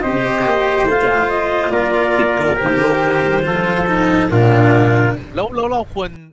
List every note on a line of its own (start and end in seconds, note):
0.00 0.45 C4
0.00 0.89 G4
0.00 1.72 C5
0.00 0.86 D#5
0.45 0.85 A#3
0.85 1.70 A3
0.85 2.55 F4
0.85 1.29 F5
1.29 1.70 D#5
1.70 2.56 A#3
1.70 3.43 A#4
1.70 2.56 D5
2.55 3.46 D#3
2.55 3.41 G4
2.55 4.29 C5
3.42 4.30 F3
3.42 3.84 F4
3.42 4.30 A4
3.87 4.29 D#4
4.29 5.16 A#2
4.29 5.16 D4
4.29 5.16 F4
4.29 5.15 A#4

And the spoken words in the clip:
มีโอกาสที่จะเอ่อติดโรคบางโรคได้เหมือนกันครับผมอ่าแล้วแล้วเราควร